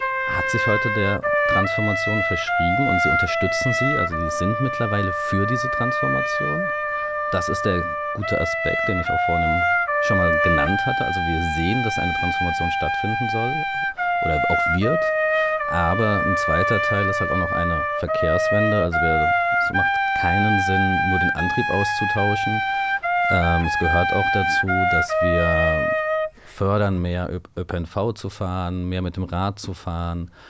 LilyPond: \new Staff \with { instrumentName = "trumpet" } { \time 4/4 \tempo 4 = 73 c''4. d''8 e''4 f''4 | e''4 d''2.~ | d''2 e''4 f''4 | d''4 g''2.~ |
g''4 f''4 dis''4 d''4~ | d''2 dis''4 f''4 | g''2 gis''4 g''4 | f''8 g''16 gis''16 g''4 f''8 dis''4. | }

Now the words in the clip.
hat sich heute der Transformation verschrieben und sie unterstützen sie. Also sie sind mittlerweile für diese Transformation. Das ist der gute Aspekt, den ich auch vorhin schon mal genannt hatte. Also wir sehen, dass eine Transformation stattfinden soll oder auch wird. Aber ein zweiter Teil ist halt auch noch eine Verkehrswende. Also wir, es macht keinen Sinn, nur den Antrieb auszutauschen. Ähm, es gehört auch dazu, dass wir fördern, mehr ÖPNV zu fahren, mehr mit dem Rad zu fahren,